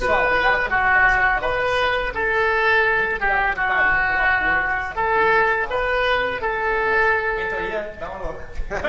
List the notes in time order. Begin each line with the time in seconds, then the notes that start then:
0.00 B4
0.69 F#4
1.41 B4
2.14 A4
3.20 G4
3.56 F#4
4.95 A4
5.70 B4
6.41 A4